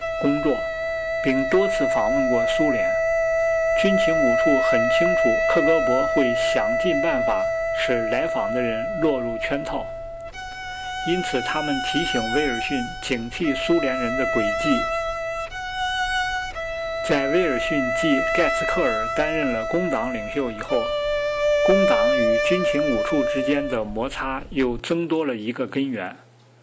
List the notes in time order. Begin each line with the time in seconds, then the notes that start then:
0.00 E5
10.32 F#5
13.43 E5
15.49 F#5
16.54 E5
20.68 D5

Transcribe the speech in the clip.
工作，并多次访问过苏联。军情五处很清楚，克格勃会想尽办法。使来访的人落入圈套，因此他们提醒威尔逊警惕苏联人的诡计。在威尔逊继盖茨克尔担任了工党领袖以后，工党与军情五处之间的摩擦又增多了一个根源。